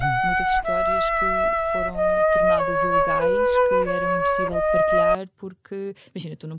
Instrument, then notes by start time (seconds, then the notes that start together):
flute
0.00 F#5
0.63 E5
1.94 D#5
2.57 C#5
3.19 B4
3.85 C#5
4.51 D#5